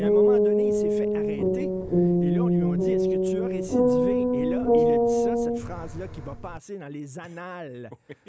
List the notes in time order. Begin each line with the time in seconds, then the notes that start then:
0.00 G#3
1.39 F#3
1.91 F3
2.77 F#3
3.72 B3
4.65 A#3